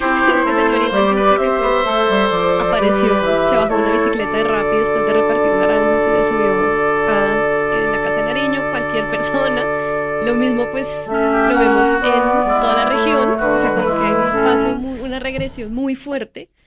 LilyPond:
<<
  \new Staff \with { instrumentName = "flute" } { \time 4/4 \tempo 4 = 130 c''2 d''4 e''4~ | e''4 d''2 e''4 | cis''4 d''2.~ | d''1~ |
d''1~ | d''1 | e''4 fis''4 d''2 | cis''4 b'2 a'4 | }
  \new Staff \with { instrumentName = "oboe" } { \time 4/4 g'4 a'8 c''4 b'8 c''4~ | c''2 b'2 | a'1~ | a'1~ |
a'1~ | a'1~ | a'8 g'8 fis'2 e'4~ | e'4 fis'4 e'2 | }
  \new Staff \with { instrumentName = "clarinet" } { \time 4/4 e'2 g'2 | a'2 g'2 | e'4 fis'2.~ | fis'1~ |
fis'1~ | fis'1 | cis'2 b2 | a4. gis16 fis16 gis4 cis'4 | }
  \new Staff \with { instrumentName = "bassoon" } { \time 4/4 c'8 b8 a4 g4 c'8 b8 | a8 g8 f4 g4 e4 | a4 d2.~ | d1~ |
d1~ | d1 | a4 ais4 b4 gis4 | a4 d4 e4 a,4 | }
>>